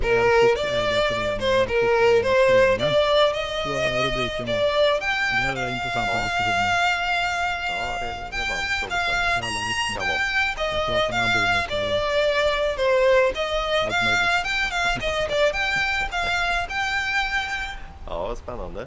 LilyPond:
\new Staff \with { instrumentName = "violin" } { \time 4/4 \tempo 4 = 108 ais'4 d''4. c''8 ais'4 | c''4 d''4 dis''2 | d''4 g''4 f''2~ | f''2. g''4 |
f''4 ais''4 g''4 dis''4 | f''4 d''2 c''4 | dis''4 f''4 g''8 f''8 dis''8 d''8 | g''4 f''4 g''2 | }